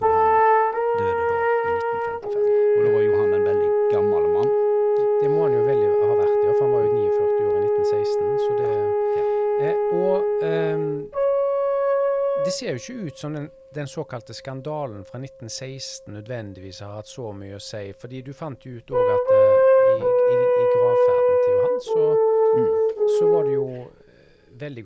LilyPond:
\new Staff \with { instrumentName = "horn" } { \time 4/4 \tempo 4 = 81 a'4 ais'2 gis'4~ | gis'1~ | gis'1~ | gis'2. cis''4~ |
cis''4 c''2.~ | c''1~ | c''4. b'8 c''4 b'4~ | b'4. a'4. gis'4 | }